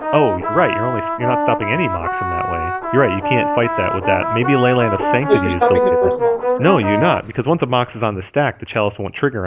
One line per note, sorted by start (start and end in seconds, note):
0.00 0.40 D#4
0.42 1.21 E4
1.21 1.60 D4
1.60 2.00 E4
2.03 2.82 F#4
2.82 3.21 E4
3.21 3.61 D4
3.61 4.01 E4
4.02 4.20 D4
4.20 4.40 E4
4.43 4.79 F#4
4.79 4.99 E4
5.01 5.21 D4
5.22 5.61 C#4
5.61 6.18 B3
6.18 6.38 A#3
6.41 6.61 B3
6.61 6.81 C#4
6.82 7.22 D#4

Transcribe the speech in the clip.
Oh, you're right. You're only you're not stopping any mocks in that way. You're right. You can't fight that with that. Maybe Leyline of Sanctity is the stopping way. the that- first Mox. No, you're not, because once a mox is on the stack, the chalice won't trigger